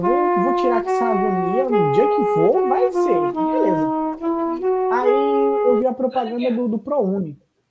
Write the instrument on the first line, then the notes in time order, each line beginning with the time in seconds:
saxophone
0.01 F4
0.83 F#4
1.68 G#4
2.50 F#4
2.91 F4
3.32 D#4
4.17 E4
4.58 F#4
5.00 G#4